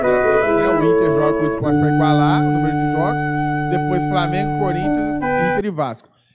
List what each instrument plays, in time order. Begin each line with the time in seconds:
0.00 tuba B3, saxophone F#4, trumpet B4, flute D#5
0.23 tuba A3
0.41 tuba G#3, saxophone E4, flute E5
0.80 tuba A3, trumpet A4, flute C#5
1.61 tuba D3, saxophone D4, flute F#5
4.82 tuba D4
5.20 tuba B3, trumpet B4, flute G5